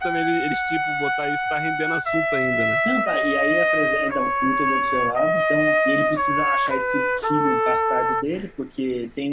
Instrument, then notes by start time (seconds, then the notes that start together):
trumpet
0.00 F#5
2.05 E5
3.06 D#5
4.10 C#5
5.14 D#5
6.16 C#5
6.69 B4
7.23 A4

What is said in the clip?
também eles, tipo, botar isso, tá rendendo assunto ainda, né? Não, tá, e aí apresenta, então, muito bem observado. Então, e ele precisa achar esse filho bastardo dele, porque tem